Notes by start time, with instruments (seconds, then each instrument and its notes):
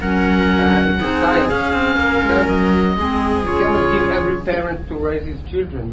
0.00 cello F#3, clarinet C#4, viola A#4, oboe F#5
0.99 cello C4, clarinet D#4, viola G#4
1.48 clarinet C#4, cello C#4, oboe F5
1.72 cello C4
1.96 cello A#3, viola A#4
2.22 cello G#3
2.47 cello F#3, oboe D#5
2.97 cello G#3, clarinet C4, viola G#4
3.44 cello C#3, clarinet F4, oboe C#5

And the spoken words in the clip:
uh, it's a science. You can't you cannot give every parent to raise his children.